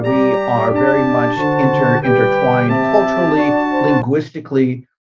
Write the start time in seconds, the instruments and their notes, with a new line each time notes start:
0.00 tuba G3, trombone G4, horn D5, trumpet A#5
0.71 tuba D4, trumpet A5
1.35 tuba D3, trombone F#4, horn C5
2.01 tuba G3, trombone G4, horn B4, trumpet G5
2.68 tuba C4, horn E5, trumpet A5
3.35 tuba D4, trombone F#4, horn D5
3.71 horn C5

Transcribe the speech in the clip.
we are very much inter, intertwined culturally, linguistically,